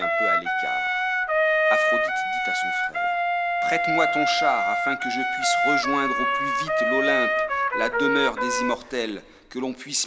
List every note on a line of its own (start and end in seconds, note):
0.00 0.42 E5
0.45 1.27 F#5
1.27 2.07 D#5
2.07 2.91 F#5
2.94 4.99 F5
4.99 5.41 F#5
5.41 5.83 F5
5.83 6.66 C#5
6.67 7.48 D#5
7.48 7.69 C#5
7.71 7.91 B4
7.92 8.34 A#4
8.37 8.78 B4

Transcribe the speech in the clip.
un peu à l'écart. Aphrodite dit à son frère Prête-moi ton char afin que je puisse rejoindre au plus vite l'Olympe, la demeure des immortels, que l'on puisse